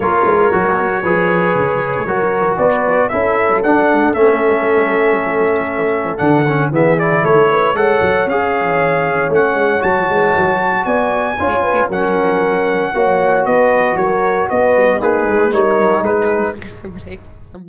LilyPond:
<<
  \new Staff \with { instrumentName = "trumpet" } { \time 4/4 \tempo 4 = 116 cis''1~ | cis''4 d''4 e''4 fis''4 | e''1 | fis''4 e''8 d''8 cis''4 fis''4 |
f''2 fis''4 a''4~ | a''4 gis''2 fis''4~ | fis''2 dis''4 cis''4 | dis''4 b'4 cis''4 b'4 | }
  \new Staff \with { instrumentName = "horn" } { \time 4/4 ais'2 b'2 | ais'4 b'4 a'2~ | a'1~ | a'4 gis'4 a'8 b'8 cis''4~ |
cis''1~ | cis''4 d''4 cis''8 b'8 ais'4~ | ais'4 cis''4 b'4 ais'4 | b'4 dis'4 ais'4 gis'4 | }
  \new Staff \with { instrumentName = "trombone" } { \time 4/4 f'4 fis'4 gis'2 | fis'2 e'4 d'4 | cis'1 | d'8 cis'8 b8 e'4. a'4 |
gis'2 cis'4 fis'4~ | fis'2 f'4 cis'4~ | cis'4 fis'2.~ | fis'4 gis'4 dis'2 | }
  \new Staff \with { instrumentName = "tuba" } { \time 4/4 ais8 gis8 fis4 f4 cis4 | fis4 b4 cis'4 d'4 | a1 | d4 e4 a4 gis8 fis8 |
cis'2 a8 gis8 fis8 gis8 | fis4 b4 cis'4 fis4~ | fis4 ais4 b4 fis4 | b4 ais8 gis8 g4 gis4 | }
>>